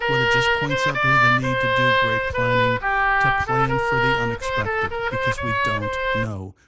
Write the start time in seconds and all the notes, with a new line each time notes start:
0.00 A#4
0.69 C5
0.94 D5
1.42 C5
2.33 B4
2.81 G4
3.47 A4
3.67 A#4
4.41 C5
4.64 A4
4.91 A#4
5.11 C5
5.36 C#5
5.80 C5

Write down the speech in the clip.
What it just points up is the need to do great planning, to plan for the unexpected, because we don't know.